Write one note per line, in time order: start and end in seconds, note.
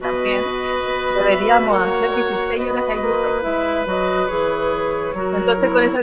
0.00 0.82 B2
0.00 3.42 F#4
0.00 1.72 B4
0.00 1.30 D#5
0.85 1.68 B3
1.30 1.68 E5
1.68 2.54 A#3
1.68 2.58 C#5
1.68 2.54 F#5
2.55 3.00 B3
2.55 5.16 B4
2.55 3.41 D#5
3.01 3.44 A#3
3.42 3.86 G#3
3.42 3.85 E4
3.42 3.85 E5
3.85 4.28 F#3
3.85 4.27 F#4
3.85 4.27 D#5
4.27 5.13 E3
4.27 5.13 G#4
4.27 5.96 C#5
5.13 5.96 F#3
5.13 5.57 F#4
5.13 5.96 A#4
5.57 5.96 E4